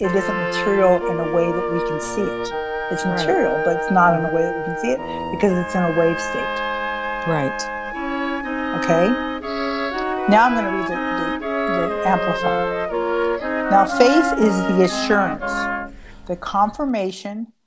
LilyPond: <<
  \new Staff \with { instrumentName = "flute" } { \time 4/4 \tempo 4 = 121 c''2 d''2~ | d''4 g''2.~ | g''2 ais''4 gis''4~ | gis''1~ |
gis''2. e''4 | fis''4 gis''2 e''4 | dis''4 f''8 dis''8 cis''4 dis''4 | f''4 dis''2 cis''4 | }
  \new Staff \with { instrumentName = "oboe" } { \time 4/4 a'2 ais'2~ | ais'1~ | ais'2. c''4~ | c''1 |
cis''4 dis''2 cis''4~ | cis''8 b'4 cis''8 dis''4 cis''4 | c''2 ais'4 gis'8 fis'8 | f'4 ais'4 gis'8 fis'8 f'4 | }
  \new Staff \with { instrumentName = "clarinet" } { \time 4/4 f'1~ | f'4 dis'2.~ | dis'1~ | dis'1 |
e'4 dis'2 gis'4 | fis'4 e'4 dis'4 gis'4~ | gis'4 a'4 f'4 dis'4 | cis'2 c'4 gis4 | }
  \new Staff \with { instrumentName = "bassoon" } { \time 4/4 f2 ais2 | ais,4 dis2.~ | dis2 e,4 gis4~ | gis1 |
cis'4 c'2 cis'4 | dis'4 e'4 c'4 cis'4 | gis8 fis8 f4 ais4 c'4 | cis'4 fis4 gis4 cis4 | }
>>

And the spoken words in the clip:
It isn't material in a way that we can see it. It's material, right. but it's not in a mm-hmm. way that we can see it because it's in a wave state. Right. Okay. Now I'm going to read the, the, the amplified. Now, faith is the assurance, the confirmation,